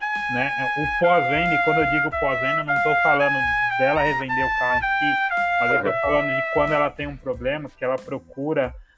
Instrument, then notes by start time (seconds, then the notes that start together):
trumpet
0.00 G#5
1.03 F5
2.11 E5
2.67 F5
3.19 G#5
3.71 G5
3.96 A#5
4.28 A5
4.81 G5
5.30 F5
5.85 E5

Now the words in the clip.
né? O pós-venda, e quando eu digo pós-venda, não estou falando dela revender o carro em si, mas uhum. eu estou falando de quando ela tem um problema, que ela procura